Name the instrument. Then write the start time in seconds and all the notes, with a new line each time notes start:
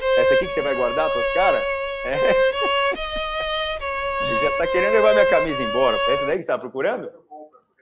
violin
0.00 C5
0.42 C#5
2.12 C5
2.52 C#5
2.95 D#5
3.79 C#5
4.62 C5
5.47 C#5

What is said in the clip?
Essa aqui que você vai guardar para os caras? É. Ele já está querendo levar minha camisa embora. Essa daí que você está procurando?